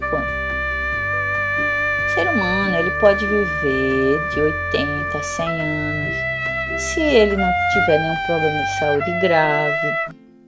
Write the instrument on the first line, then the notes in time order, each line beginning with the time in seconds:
trumpet
0.01 D5
5.45 E5
7.37 F5
7.88 G5
8.99 E5